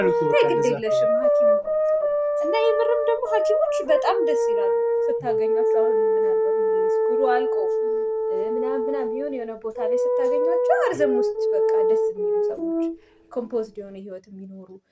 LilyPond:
\new Staff \with { instrumentName = "horn" } { \time 4/4 \tempo 4 = 148 ais'2 dis''4 d''4 | dis''4 d''2. | dis''4 d''8 c''8 ais'2~ | ais'4 a'2.~ |
a'1~ | a'1 | b'2. gis'4 | a'2 gis'4 e'4 | }